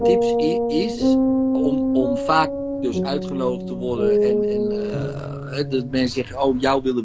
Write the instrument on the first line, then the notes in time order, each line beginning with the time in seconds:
tuba
0.00 A#3
1.00 C4
1.98 C#4
2.93 F#3
3.97 G#3
4.93 C#3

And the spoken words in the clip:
tips is om, om vaak dus uitgenodigd te worden. En, en eh, dat mensen zeggen, oh, jou willen